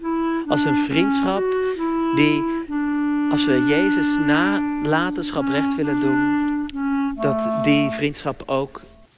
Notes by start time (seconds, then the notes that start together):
0.00 E4
0.44 D4
0.88 C#4
1.32 F#4
1.75 E4
2.67 D4
5.34 C#4
5.79 D4
6.71 C#4
7.14 A3